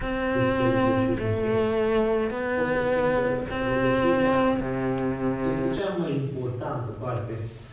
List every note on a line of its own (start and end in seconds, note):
0.01 1.16 C4
1.19 2.30 A3
2.30 3.46 B3
3.50 4.60 C4
4.60 5.75 C3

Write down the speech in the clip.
despre rugăciune și pot să spun că rugăciunea este cea mai importantă parte